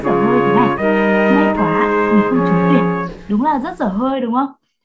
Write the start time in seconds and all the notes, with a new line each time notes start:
0.00 C#3 F4 G#4 C#5
0.77 G3 D#4 A#4 D#5
1.54 G#3 G#4 C5
2.31 F3 C#4 C#5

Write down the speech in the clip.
dở hơi thế này. May quá mình không trúng tuyển. Đúng là rất dở hơi đúng không?